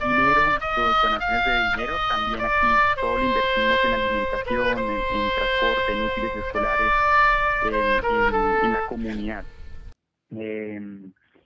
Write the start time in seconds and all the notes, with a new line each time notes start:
0.00 D5
0.60 D#5
1.19 F5
1.77 D#5
2.38 D5
2.96 C5
4.46 B4
4.76 C5
6.54 D5
7.71 C5
8.02 A#4
8.31 A4